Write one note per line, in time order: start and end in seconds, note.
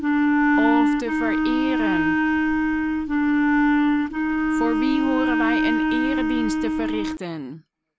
0.00 1.02 D4
1.05 3.06 D#4
3.06 4.08 D4
4.10 7.15 D#4